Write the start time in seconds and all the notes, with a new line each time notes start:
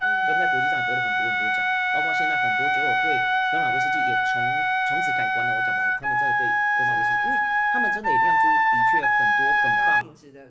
0.00 F#5
6.01 G#5
8.03 A5
9.01 G#5